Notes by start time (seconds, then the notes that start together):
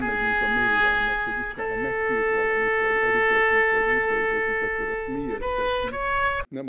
0.00 G#4
1.58 A4
5.40 B4
5.91 C#5